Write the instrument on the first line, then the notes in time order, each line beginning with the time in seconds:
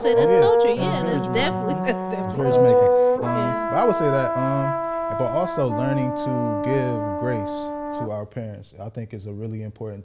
trombone
0.00 A#3
0.76 F#3
2.41 B3
3.25 E4
5.66 D4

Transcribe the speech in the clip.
say Oh, that's yeah. culture. That yeah, that's Jamaican. definitely that's it's definitely very culture. Jamaican. Um, Yeah. But I would say that, um, but also learning to give grace to our parents, I think is a really important